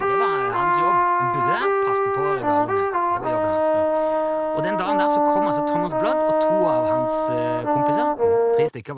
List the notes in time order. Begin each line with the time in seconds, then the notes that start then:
0.00 G4
0.53 F4
1.60 G4
2.41 D4
2.67 G4
2.93 F4
3.24 D#4
4.84 D4
5.90 D#4
7.63 D4
8.17 A#3